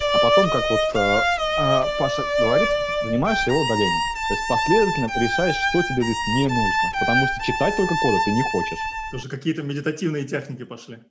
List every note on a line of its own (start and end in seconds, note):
0.00 0.45 D5
0.45 0.91 D#5
0.94 1.37 F5
1.37 1.83 D#5
1.83 3.21 D5
3.25 3.48 G5
3.48 4.15 A#5
4.15 5.07 A5
5.07 5.99 G5
6.00 6.46 A#5
6.48 6.93 A5
6.93 7.39 G5
7.39 9.23 A5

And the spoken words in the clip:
А потом, как вот э, Паша говорит, занимаешься его удалением. То есть последовательно решаешь, что тебе здесь не нужно. Потому что читать только кода ты не хочешь. Тоже какие-то медитативные техники пошли.